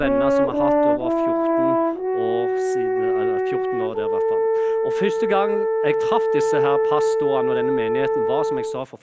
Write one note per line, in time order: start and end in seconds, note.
0.00 0.49 C#4
0.51 0.99 D4
0.99 1.95 E4
1.95 3.92 F#4
3.93 8.85 A4